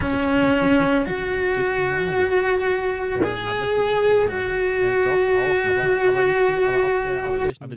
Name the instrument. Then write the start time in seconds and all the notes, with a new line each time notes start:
cello
0.00 C#4
1.05 F#4
3.23 G#4
4.28 F#4